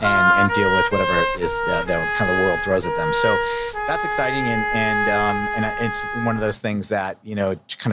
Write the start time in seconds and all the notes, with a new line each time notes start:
0.02 F4
0.48 A#4
0.91 C5
1.40 A#4
1.86 G#4
2.82 A#4
3.73 G#4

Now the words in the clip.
and and deal with whatever is the, the kind of the world throws at them. So that's exciting, and and um, and it's one of those things that you know kind